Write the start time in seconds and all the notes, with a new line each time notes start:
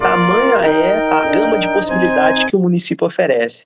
0.00 A#3 F4 A#4 D5
0.62 D#4 G5
1.26 D4
1.86 C4 C5 G#5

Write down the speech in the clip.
Tamanha é a gama de possibilidades que o município oferece.